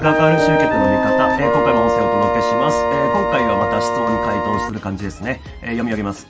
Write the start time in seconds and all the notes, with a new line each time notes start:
0.00 D#4 A#4 G5
0.37 D4
0.70 C4 C5 A5
1.39 A#3 F4 D5 A#5